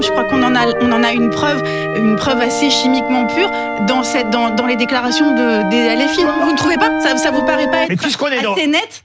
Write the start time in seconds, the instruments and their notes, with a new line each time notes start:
0.00 tuba G3, trombone D#4, horn A#4, trumpet D#5
0.29 tuba D#3, trombone G4
0.57 tuba A#3, trombone F4, trumpet D5
0.74 trombone G4
0.88 trombone G#4
1.14 tuba D#3, trombone G4, trumpet D#5
2.25 tuba A#3, trombone D4, trumpet F5
5.05 tuba D#4, trombone D#4, trumpet G5
6.16 tuba D4, trombone F4, trumpet G#5
6.74 tuba D#4, trombone D#4, trumpet G5
7.31 tuba C4, horn C5, trumpet A5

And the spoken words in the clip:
Je crois qu'on en a on en a une preuve, une preuve assez chimiquement pure dans cette dans, dans les déclarations de des LFI. Non, vous ne trouvez pas? Ça ça vous paraît pas être assez net.